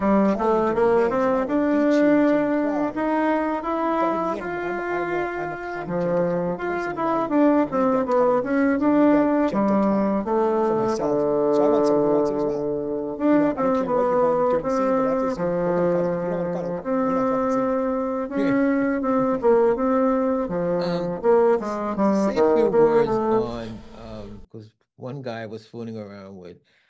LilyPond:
\new Staff \with { instrumentName = "bassoon" } { \time 4/4 \tempo 4 = 82 g8 a8 ais8 c'8 d'2 | dis'4 e'4 f'2 | f4 f'8 e'8 d'8 c'8 b8 cis'8 | d'4 g4 a4 d4~ |
d2 d'8 c'8 b4 | c'4 f2 c'4~ | c'4 cis'4 c'8 ais8 c'4 | f4 ais8 gis8 g8 dis8 ais8 a8 | }